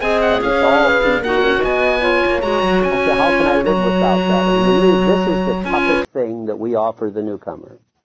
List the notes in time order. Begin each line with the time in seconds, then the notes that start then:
0.00 C4 G#4 D#5 G#5
0.21 F#5
0.41 C#4 C#5 F5
0.82 B4
1.02 D4
1.20 D#4 F#4 A#4 F#5
1.41 C#4
1.62 B3 D#5 G#5
1.99 F4 C#5
2.25 A#3
2.40 G#3 F#4 A#5
2.62 F#3
2.83 C#4 G#5
3.26 F4
3.62 F#3 F#4 A#5
5.64 C#4 F4 G#5
5.85 B4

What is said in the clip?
and it's all feeding the addiction. Okay, how can I live without that? And to me, this is the toughest thing that we offer the newcomer.